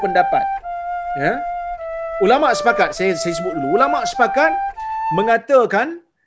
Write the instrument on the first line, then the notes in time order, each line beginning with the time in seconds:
flute
0.00 G5
0.62 F5
1.78 E5
2.34 D5
2.95 E5
3.53 F5
4.13 G5
4.75 A5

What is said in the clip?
pendapat. Ya? Ulama sepakat, saya, saya sebut dulu. Ulama sepakat mengatakan